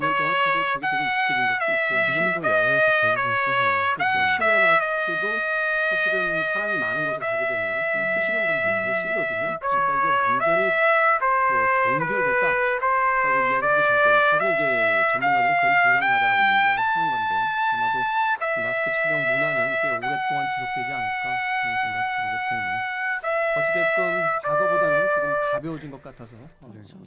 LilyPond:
\new Staff \with { instrumentName = "trumpet" } { \time 4/4 \tempo 4 = 75 cis''4 fis''4 e''4 dis''4 | cis''4 fis''8 e''8 dis''2~ | dis''4 e''2. | cis''4 e''4 c''4 b'4 |
c''4 d''4 e''4 f''4 | g''4 a''2 e''4~ | e''4 fis''2.~ | fis''4 e''4. d''4. | }